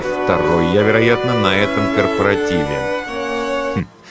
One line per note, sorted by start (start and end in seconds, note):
0.00 1.54 B3
0.00 0.77 D4
0.00 0.75 F#4
0.00 0.76 B4
0.75 1.53 F#4
0.75 1.89 B4
0.75 1.51 D5
1.51 2.30 C#4
1.51 2.29 E4
1.51 2.27 E5
1.92 2.65 A4
2.30 3.04 D4
2.30 3.06 D4
2.30 3.80 F#5
2.65 3.03 B4
3.04 3.80 A#3
3.04 3.80 C#4
3.04 3.80 C#5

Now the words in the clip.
второй я, вероятно, на этом корпоративе. Хм.